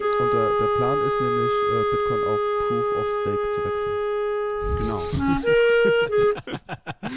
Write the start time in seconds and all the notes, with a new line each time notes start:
0.00 G#4
5.15 C#4
5.42 A#4
6.09 G#4